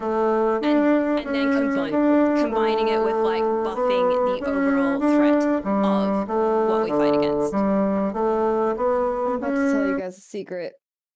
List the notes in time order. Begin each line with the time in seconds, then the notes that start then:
0.00 A3
0.60 D4
1.23 C#4
1.90 D4
2.50 A3
3.74 B3
4.40 C#4
4.99 D4
5.64 G3
6.27 A3
6.86 D3
7.51 G3
8.12 A3
8.76 B3
9.40 C#4